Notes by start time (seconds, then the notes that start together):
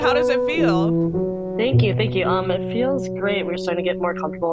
0.01 B3
0.56 E3
1.13 F#3
1.71 B2
2.23 F#3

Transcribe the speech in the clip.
How does it feel? Thank you. Thank you. Um, it feels great. We're starting to get more comfortable